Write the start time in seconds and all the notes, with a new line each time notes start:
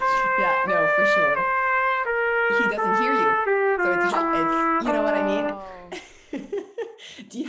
0.00 C5
0.67 D5
1.35 C5
2.05 A#4
2.77 A4
3.46 G4
3.77 F4
4.15 E4
4.86 D4